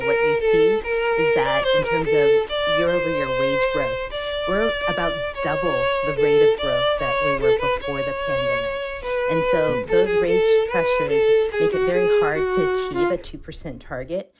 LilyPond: \new Staff \with { instrumentName = "violin" } { \time 4/4 \tempo 4 = 146 ais'4 a'4 ais'4. d''8 | c''8 ais'8 a'4 d''4 c''4~ | c''2 d''2~ | d''4 cis''2 a'4 |
d''4 cis''4 a'8 b'8 cis''4~ | cis''2 b'2 | a'8 gis'8 a'4 b'4 a'4 | gis'8 fis'8 gis'4 fis'4. f'8 | }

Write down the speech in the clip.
what you see is that in terms of year over year wage growth, we're about double the rate of growth that we were before the pandemic. And so mm. those wage pressures make it very hard to achieve a 2% target.